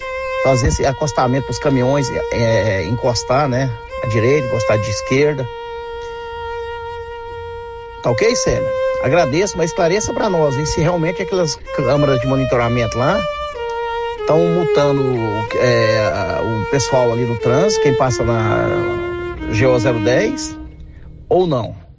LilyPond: \new Staff \with { instrumentName = "violin" } { \time 4/4 \tempo 4 = 93 c''4 ais'2.~ | ais'2 c''2 | ais'1~ | ais'8 c''2 ais'4.~ |
ais'2 c''8 d''8 dis''8 d''8~ | d''4 ais'4 gis'4. ais'8 | c''4 ais'2 a'4 | f'2 dis'2 | }